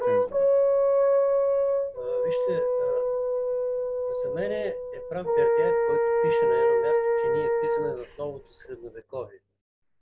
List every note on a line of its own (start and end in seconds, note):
0.00 0.28 B4
0.31 1.94 C#5
1.94 5.24 B4
5.24 7.99 A#4